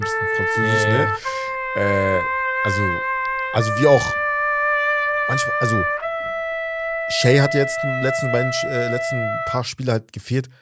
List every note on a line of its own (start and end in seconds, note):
0.00 1.20 A4
1.24 3.58 C5
3.58 5.98 D5
6.01 9.59 E5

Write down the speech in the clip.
bisschen französisch, ja, ne? Äh, also, also wie auch manchmal, also Shay hat jetzt in den letzten beiden, äh, letzten paar Spiele halt gefehlt.